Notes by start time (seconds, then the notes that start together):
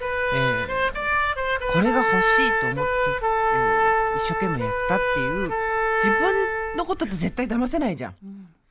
0.00 B4
0.68 C5
0.94 D5
1.36 C5
1.60 B4
1.83 A4
2.76 B4
3.21 A4
4.59 B4
5.49 A4